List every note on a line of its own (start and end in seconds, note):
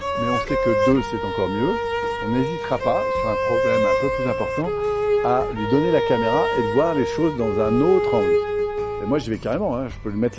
0.00 0.46 C#5
0.48 0.94 C5
0.94 2.79 A#4
2.79 4.63 C5
4.64 5.54 G#4
5.54 7.38 A#4
7.38 9.23 G#4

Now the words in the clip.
mais on sait que deux, c'est encore mieux, on n'hésitera pas, sur un problème un peu plus important, à lui donner la caméra et de voir les choses dans un autre angle. Et moi, je vais carrément, hein, je peux lui mettre